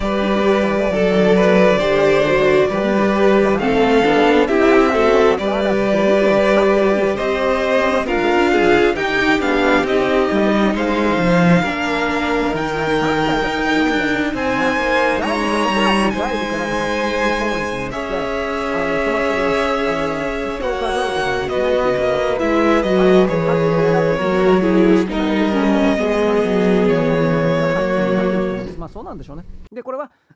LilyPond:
<<
  \new Staff \with { instrumentName = "violin" } { \time 4/4 \tempo 4 = 67 d''1 | f''4 e''4 d''2 | dis''4 f''4 g''8 f''8 dis''4 | f''2 g''2 |
gis''4 ais''4 gis''2 | e''2. fis''4 | dis''4 e''8 dis''8 cis''2 | dis''2 cis''2 | }
  \new Staff \with { instrumentName = "violin" } { \time 4/4 b'4 a'8 b'8 c''4 b'4 | a'4 g'8 a'8 b'2 | c''4 ais'8 gis'8 g'2 | c''4 ais'2. |
c''4 cis''4 c''2 | cis''1 | b'2. ais'8 gis'8 | ais'4 gis'2 fis'4 | }
  \new Staff \with { instrumentName = "viola" } { \time 4/4 g'4 a'4 g'8 fis'8 g'4 | c'8 d'8 e'8 fis'8 g'2~ | g'4 f'4 dis'8 d'8 dis'4~ | dis'4 d'4 dis'2~ |
dis'1 | gis'2. fis'4~ | fis'4 e'8 fis'8 gis'4 fis'8 e'8 | dis'8 cis'8 b2 ais4 | }
  \new Staff \with { instrumentName = "cello" } { \time 4/4 g4 fis4 d4 g4 | a8 b8 c'4 g2 | c'4 d'4 dis'8 b8 c'8 g8 | gis8 f8 ais4 dis4 dis'8 d'8 |
c'8 ais8 gis8 g8 gis2 | cis'2. ais4 | b8 ais8 gis8 fis8 e4 fis4 | g4 gis8 fis8 e4 fis4 | }
>>